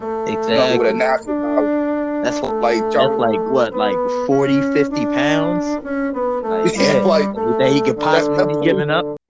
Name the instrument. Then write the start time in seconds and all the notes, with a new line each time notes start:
bassoon
0.00 A3
1.26 D4
2.45 A3
3.71 B3
4.29 C#4
4.90 D4
5.83 C#4
6.13 B3
6.41 A3
6.75 G3
7.34 A3
7.95 D3